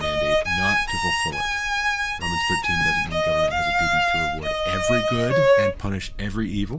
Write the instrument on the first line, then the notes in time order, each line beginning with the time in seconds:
violin
0.00 D#5
0.45 G#5
0.87 A#5
1.32 G#5
2.20 A#5
2.62 G#5
3.11 D#5
3.50 F5
4.42 D#5
5.29 C#5